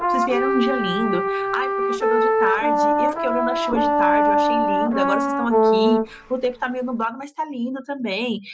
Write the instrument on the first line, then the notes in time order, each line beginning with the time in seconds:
trombone
0.00 F4
0.29 G4
2.00 A4
2.60 D4
3.14 E4
3.74 D4
4.90 C#4
5.48 A3